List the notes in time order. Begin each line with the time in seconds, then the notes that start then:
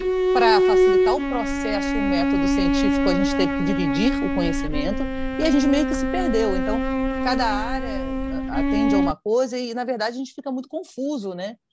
0.00 F#4
1.17 C#4
4.70 C4
8.53 C#4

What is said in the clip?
Para facilitar o processo, o método científico, a gente teve que dividir o conhecimento e a gente meio que se perdeu. Então, cada área atende a uma coisa e, na verdade, a gente fica muito confuso, né?